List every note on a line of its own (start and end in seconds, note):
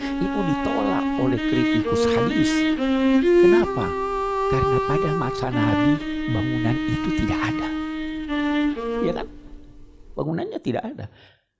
0.00 1.37 C#4
1.37 1.83 D#4
1.84 2.30 A#3
2.30 2.76 D#4
2.77 3.22 C4
3.22 3.63 F4
3.63 5.48 G4
5.52 5.98 D4
6.00 8.28 D#4
8.28 8.74 D4
8.75 9.22 A#3